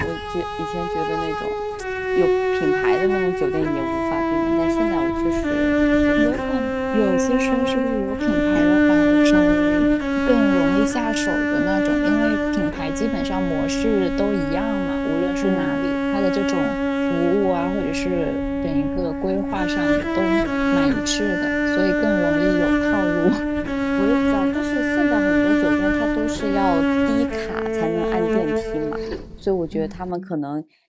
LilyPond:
\new Staff \with { instrumentName = "cello" } { \time 4/4 \tempo 4 = 66 gis'2 fis'2 | e'2 d'4 c'4~ | c'4 d'2 cis'4 | d'2 cis'2~ |
cis'1~ | cis'4. d'8 e'8 cis'8 d'4~ | d'2 cis'4 d'4~ | d'4 cis'4 a2 | }